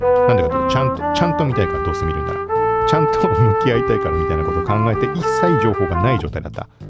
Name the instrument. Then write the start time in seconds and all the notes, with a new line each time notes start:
trombone
0.00 B3
0.49 C4
0.98 D4
1.51 G4
2.48 A4
3.71 G4
4.67 F4
4.92 G4
5.22 A4
5.73 G4
5.93 F4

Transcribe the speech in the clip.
なんでかというと、ちゃんと、ちゃんと見たいからどうせ見るんなら。ちゃんと向き合いたいからみたいなことを考えて一切情報がない状態だった。